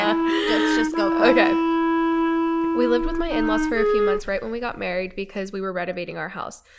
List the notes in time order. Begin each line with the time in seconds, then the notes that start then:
0.00 E4
0.43 D#4
0.91 E4
3.26 D#4
3.72 G#4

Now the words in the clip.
Let's just go quick. Okay. We lived with my in laws for a few months right when we got married because we were renovating our house.